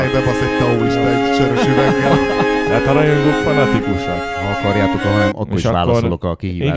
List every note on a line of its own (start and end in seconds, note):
0.00 0.77 C4
0.00 0.78 D#4
0.00 4.58 G#4
0.00 0.76 G#5
0.77 1.53 C#4
0.77 1.56 C#4
0.77 1.54 F5
1.53 2.67 C4
1.53 1.90 D#4
1.53 3.05 G#5
1.90 2.28 C#4
2.30 2.68 D#4
2.68 3.06 B3
2.68 3.07 C#4
3.05 3.45 C4
3.05 3.44 D#4
3.05 3.81 F#5
3.44 3.82 G#3
3.44 3.82 C4
3.82 5.32 C#4
3.82 4.97 C#4
3.82 4.96 F5
4.61 4.99 A#4
4.96 5.32 D#4
4.96 5.32 C5
4.96 5.32 F#5